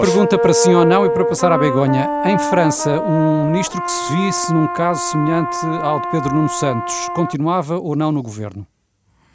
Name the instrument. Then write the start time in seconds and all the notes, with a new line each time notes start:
trombone
0.03 A#3
1.38 C4
1.85 D4
2.77 D#4
3.70 F4